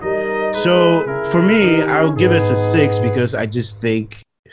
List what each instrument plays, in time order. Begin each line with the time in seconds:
0.00 tuba G3, trombone D#4, horn A#4, trumpet D#5
0.54 tuba G#3, horn G#4, trumpet B4
1.05 tuba C#3, trombone E4, trumpet A#4
1.61 tuba D#3, trombone D#4, horn G4
1.91 trombone C#4
2.12 tuba G#2, trombone B3, horn D#4, trumpet G#4